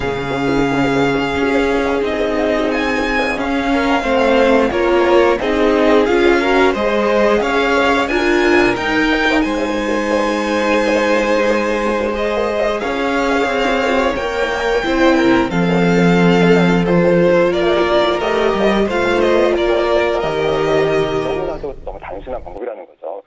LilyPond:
<<
  \new Staff \with { instrumentName = "violin" } { \time 4/4 \tempo 4 = 89 f''2. dis''4 | gis''4 f''2 cis''4 | dis''4 f''4 dis''4 f''4 | gis''4 g''4 gis''2~ |
gis''2 dis''4 f''4~ | f''4 g''2 f''4~ | f''4 c''4 d''4 dis''4 | f''8 dis''8 d''4 dis''2 | }
  \new Staff \with { instrumentName = "violin" } { \time 4/4 gis'1~ | gis'4. ais'8 c''4 ais'4 | gis'4. ais'8 c''4 cis''4 | ais'2 c''2~ |
c''2. cis''4~ | cis''2 c''8 ais'8 a'4~ | a'2 ais'2 | c''4 ais'2. | }
  \new Staff \with { instrumentName = "viola" } { \time 4/4 cis'2. dis'4~ | dis'4 cis'4 c'4 f'4 | dis'4 f'8 fis'8 gis'2 | f'4 dis'2.~ |
dis'2 gis'2~ | gis'4 ais'4 e'4 c'4~ | c'4 f'2 g'4 | f'2 g'2 | }
  \new Staff \with { instrumentName = "cello" } { \time 4/4 cis2 cis'4 c'4~ | c'4 cis'4 a4 ais4 | c'4 cis'4 gis4 cis'4 | d'4 dis'4 gis2~ |
gis2. cis'4 | c'4 ais4 c'4 f4~ | f2 ais4 a8 g8 | a4 ais4 dis2 | }
>>